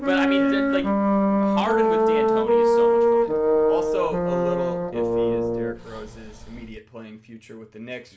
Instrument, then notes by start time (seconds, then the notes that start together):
bassoon
0.00 C#4
0.83 G3
1.64 A3
2.45 A#3
3.27 D#3
4.11 F3
4.91 A#2